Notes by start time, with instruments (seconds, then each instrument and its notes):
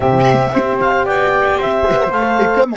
0.00 double bass C3, horn C4, flute G4, clarinet E5
0.52 double bass C4, horn G4, flute C5
0.80 clarinet F5
1.05 double bass B3, flute D5, clarinet G5
1.58 double bass C4, flute C5, clarinet E5
1.85 double bass B3
2.10 double bass A3, horn A4, clarinet F5